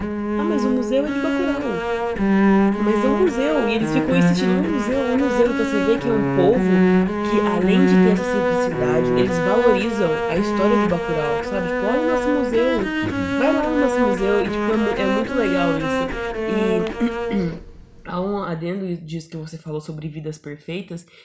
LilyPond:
\new Staff \with { instrumentName = "cello" } { \time 4/4 \tempo 4 = 110 gis2 cis'4 ais4 | g4 gis4 ais4 dis8 f8 | fis8 gis8 ais8 b8 cis'4 cis4 | fis4 gis4 fis4 b4 |
b,4 b4 ais4 gis4 | ais4 b2 e'8 dis'8 | cis'4 b4 ais8 gis8 ais8 c'8 | cis'4 c'8 ais8 a4 ais4 | }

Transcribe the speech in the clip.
Ah, mas o museu é de Bacurau. Mas é um museu, e eles ficam insistindo no museu, o museu, então você vê que é um povo que além de ter essa simplicidade, eles valorizam a história de Bacurau, sabe? Tipo, olha o nosso museu, Uhum. vai lá no nosso museu e tipo é, mu- é muito legal isso. E há um adendo disso que você falou sobre vidas perfeitas,